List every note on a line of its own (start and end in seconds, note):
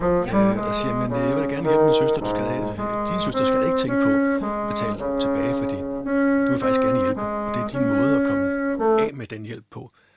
0.00 0.25 F3
0.32 0.55 G3
0.55 1.08 G#3
1.08 1.63 C#3
1.63 2.18 D#3
2.20 2.75 G#2
2.77 3.32 G#3
3.32 3.87 C4
3.87 4.40 C#4
4.40 4.95 G#3
4.98 6.04 C#3
6.04 6.59 C#4
6.60 7.15 C4
7.15 7.70 G#3
7.72 8.78 C#4
8.78 9.06 A3